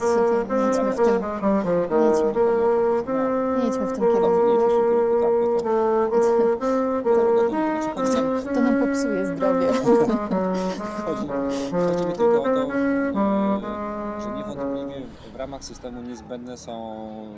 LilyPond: \new Staff \with { instrumentName = "bassoon" } { \time 4/4 \tempo 4 = 128 ais4 c'4 ais8 gis8 g8 f8 | dis4 ais4. c'4.~ | c'8 ais2.~ ais8 | a4 ais4 c'4 ais4 |
dis'4 c'4 cis'2 | c'4 ais8 gis8 fis4 gis4 | cis4 f4 ais8 c'8 cis'4 | g4 gis2 cis4 | }